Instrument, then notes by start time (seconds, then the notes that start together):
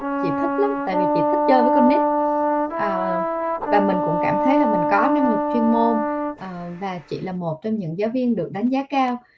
trombone
0.00 C#4
0.90 D4
2.69 E4
3.64 D4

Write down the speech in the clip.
chị thích lắm tại vì chị thích chơi với con nít. À, và mình cũng cảm thấy là mình có năng lực chuyên môn à, và chị là một trong những giáo viên được đánh giá cao.